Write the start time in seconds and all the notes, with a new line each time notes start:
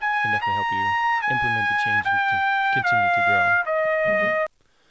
0.00 G#5
0.41 A#5
1.22 G#5
2.04 G5
2.83 F5
3.66 D#5